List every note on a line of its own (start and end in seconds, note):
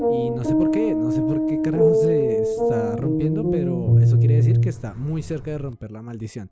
0.00 0.43 A#3
0.44 1.72 D#4
1.75 2.57 A3
2.57 3.00 A#3
3.00 3.42 D#3
3.42 3.85 F3
3.85 4.71 A#2